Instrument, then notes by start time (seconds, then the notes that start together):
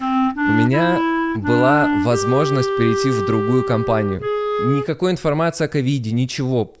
clarinet
0.00 C4
0.34 D4
0.70 E4
1.40 D4
2.09 G4
4.19 G#4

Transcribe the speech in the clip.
у меня была возможность перейти в другую компанию. Никакой информации о ковиде, ничего.